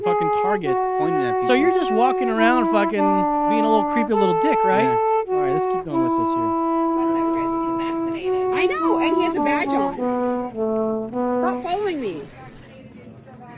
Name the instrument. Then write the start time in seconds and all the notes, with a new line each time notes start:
saxophone
0.00 G#4
0.60 F#4
2.33 E4
2.93 D4
4.11 A4
5.24 F#4
5.86 E4
8.19 F#4
8.76 E4
9.34 D4
9.62 C#4
9.94 B3
10.50 A3
11.08 B3